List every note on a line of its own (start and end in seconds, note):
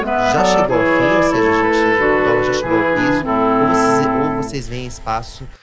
0.00 0.32 G#3
0.00 0.66 B3
0.00 0.35 B4
0.00 0.36 E5
0.35 0.69 F#3
0.35 0.67 A4
0.35 0.68 D5
0.68 1.33 E3
0.68 1.97 E4
0.68 1.30 G#4
0.68 1.01 C#5
1.01 1.32 D5
1.30 1.97 A3
1.30 2.59 A4
1.30 1.62 C#5
1.62 3.24 B4
1.97 2.62 D3
1.97 2.62 F#4
2.61 3.27 E3
2.61 2.93 E4
2.61 3.25 G#4
2.93 3.21 D4
3.21 4.56 A2
3.21 4.50 C4
3.21 4.54 E4
3.21 4.53 A4